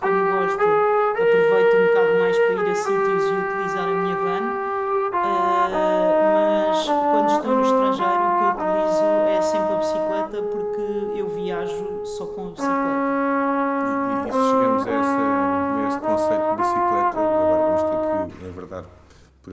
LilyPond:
\new Staff \with { instrumentName = "trombone" } { \time 4/4 \tempo 4 = 105 g'4 gis'4 ais'2~ | ais'8 gis'8 g'2.~ | g'4 f'4 dis'2 | d'4 c'4 f'4 dis'4~ |
dis'2 gis'2~ | gis'2 cis'2~ | cis'4 c'4 cis'2 | dis'4 f'4 dis'2 | }